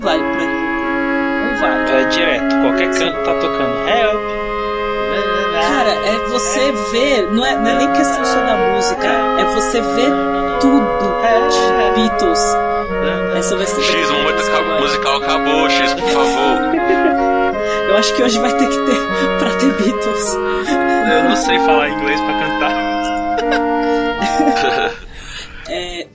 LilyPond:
<<
  \new Staff \with { instrumentName = "flute" } { \time 4/4 \tempo 4 = 77 cis''2 dis''4 e''4~ | e''4 dis''2.~ | dis''4. f''4 fis''4 gis''8~ | gis''8 f''2 fis''4 f''8~ |
f''8 dis''2. f''8~ | f''8 fis''4 f''4 dis''4 f''8 | dis''2~ dis''8 f''4 g''8 | gis''4 f''2 g''4 | }
  \new Staff \with { instrumentName = "oboe" } { \time 4/4 gis'1 | cis''4 c''2.~ | c''4. cis''2 dis''8~ | dis''8 cis''2.~ cis''8~ |
cis''4. c''2 cis''8 | c''8 ais'4 gis'8 ais'8 c''4 cis''8~ | cis''4. c''8 ais'8 gis'4 ais'8 | c''2 ais'2 | }
  \new Staff \with { instrumentName = "clarinet" } { \time 4/4 e'2 dis'4 cis'8 fis'8 | gis'1~ | gis'2~ gis'8 ais'4 gis'8~ | gis'2~ gis'8 fis'4 gis'8~ |
gis'8 ais'4 gis'2~ gis'8~ | gis'8 cis'8 dis'8 f'8 fis'8 gis'4.~ | gis'8 ais'4 gis'8 fis'8 f'8 dis'8 cis'8 | dis'2 d'4 ais4 | }
  \new Staff \with { instrumentName = "bassoon" } { \time 4/4 cis4 cis'4 c'4 cis'4 | cis4 gis2.~ | gis4. cis'4 c'8 ais8 c'8~ | c'8 cis'4 b4 ais4 gis8~ |
gis8 fis4 gis2 cis'8~ | cis'8 ais8 c'8 cis'4 gis4 cis'8~ | cis'8 fis4 gis4 cis'8 c'8 ais8 | gis2 ais4 dis4 | }
>>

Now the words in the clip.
vai pra Liverpool. Não vai. É direto, qualquer canto Sim. tá tocando Help. Cara, é você ver, não é, não é nem questão só da música, é você ver tudo de Beatles. Essa vai ser. X, o momento musical acabou, X, por favor. Eu acho que hoje vai ter que ter pra ter Beatles. Eu não sei falar inglês pra cantar. É,